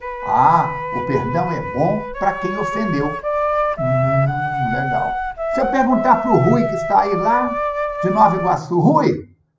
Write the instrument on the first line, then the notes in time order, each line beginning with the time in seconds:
flute
0.00 B4
2.14 C#5
3.22 D5
3.76 E5
4.26 F#5
5.36 E5
5.61 F#5
5.73 G5
5.89 E5
6.95 D5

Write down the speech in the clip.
ah, o perdão é bom para quem ofendeu. Hum, legal. Se eu perguntar para o Rui, que está aí lá de Nova Iguaçu, Rui,